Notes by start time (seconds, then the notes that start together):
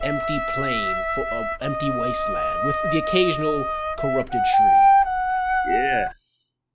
0.00 E5
1.60 D#5
3.97 E5
4.29 F#5
4.52 G5
5.03 F#5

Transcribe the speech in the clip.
empty plain, full, uh, empty wasteland with the occasional corrupted tree. Yeah.